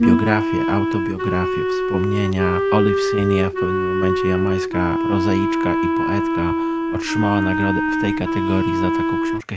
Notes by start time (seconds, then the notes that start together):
0.01 E4
1.16 F#4
2.36 G4
3.52 F#4
4.69 E4
7.04 D#4
8.22 E4